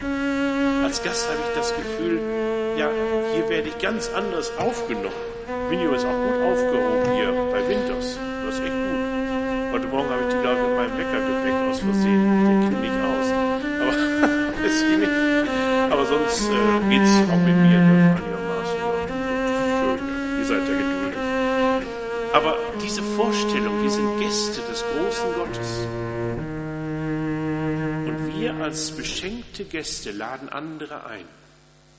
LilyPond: \new Staff \with { instrumentName = "cello" } { \time 4/4 \tempo 4 = 66 cis'4 ais4 a2 | ais2 b2~ | b4 c'2 b4 | c'4 g4 c'4 d'4 |
dis'8 d'8 c'8 ais8 gis8 g8 f4 | ais4 c'4 cis'4~ cis'16 c'8. | ais4 gis2 ais4 | ais,4 dis2. | }